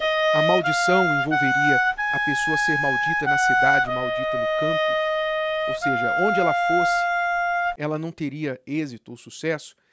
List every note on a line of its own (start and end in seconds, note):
0.00 0.62 D#5
0.62 1.27 F5
1.30 1.94 F#5
1.96 3.25 G#5
3.25 3.86 F#5
3.86 5.79 D#5
5.80 7.74 F5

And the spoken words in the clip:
a maldição envolveria a pessoa ser maldita na cidade, maldita no campo, ou seja, onde ela fosse, ela não teria êxito ou sucesso.